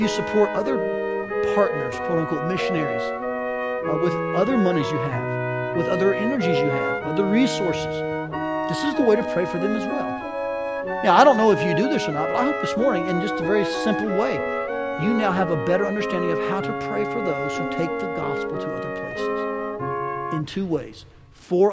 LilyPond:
<<
  \new Staff \with { instrumentName = "trumpet" } { \time 4/4 \tempo 4 = 94 b'4 dis''2. | e''4 dis''4 cis''2 | b'4 dis''4 f''4 fis''4~ | fis''4 ais''4 gis''2~ |
gis''4 a''4 gis''8 fis''8 e''4 | fis''4 gis''4 e''4 fis''4 | dis''2 f''2~ | f''4 dis''2 cis''4 | }
  \new Staff \with { instrumentName = "horn" } { \time 4/4 gis'4 ais'4 b'2 | cis''4 b'2 ais'4 | fis'2 b'4 ais'4~ | ais'4 dis''2. |
cis''2 dis''4 cis''4~ | cis''8 b'4. cis''4. b'8 | ais'4 gis'2. | ais'2 gis'2 | }
  \new Staff \with { instrumentName = "trombone" } { \time 4/4 dis'2 gis'4 fis'4~ | fis'2 gis'4 fis'8 e'8 | dis'2 b8 cis'8 dis'4~ | dis'4 fis'4 dis'4 gis'8 fis'8 |
e'4 fis'4 dis'4 gis'4 | fis'4 e'8 fis'8 gis'4 cis'4~ | cis'4 c'4 cis'2~ | cis'2 c'4 f'4 | }
  \new Staff \with { instrumentName = "tuba" } { \time 4/4 gis4 g4 gis8 ais8 b4 | ais4 b4 e4 fis4 | b,4 b4 gis4 dis4~ | dis4 dis'4 b4 c'4 |
cis'4 fis4 gis4 cis'4 | dis'4 e'8 dis'8 cis'8 b8 ais8 gis8 | fis4 gis4 cis4 cis'8 c'8 | ais8 gis8 fis4 gis4 cis4 | }
>>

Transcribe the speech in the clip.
you support other partners, quote unquote, missionaries, uh, with other monies you have, with other energies you have, other resources. This is the way to pray for them as well. Now, I don't know if you do this or not, but I hope this morning, in just a very simple way, you now have a better understanding of how to pray for those who take the gospel to other places in two ways for